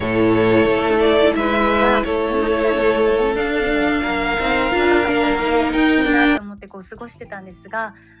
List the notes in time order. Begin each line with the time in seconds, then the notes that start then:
0.00 A2 E4 A4 C#5
0.65 A3
0.99 D5
1.35 G#3 B4 E5
2.04 A3 A4 C#5
3.35 D4 F5
4.02 A#3 A#4
4.39 C4 D#4
4.71 D4 F4
5.06 A#3 D4
5.39 D#4
5.72 D#4 G5
6.04 D4